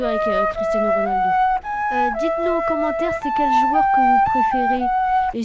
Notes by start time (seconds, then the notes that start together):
0.00 D#5
0.54 E5
1.05 F#5
1.63 G#5
2.14 E5
3.21 A5
3.73 G5
4.25 A5
4.51 G5
4.78 F#5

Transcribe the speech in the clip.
avec Cristiano Ronaldo. dites-nous en commentaire c'est quel joueur que vous préférez? Et